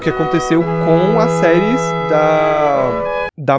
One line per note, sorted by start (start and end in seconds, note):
0.00 0.60 B3
0.00 0.60 F#4
0.00 2.42 B4
0.00 0.57 D#5
0.59 2.31 E3
0.59 2.56 G#4
0.59 3.02 E5
2.33 2.74 E4
2.42 2.71 E5
2.56 2.71 A4
2.71 3.29 G#3
2.71 3.29 B4
2.71 3.28 D5
3.04 3.29 G#5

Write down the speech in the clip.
que aconteceu com as séries da, da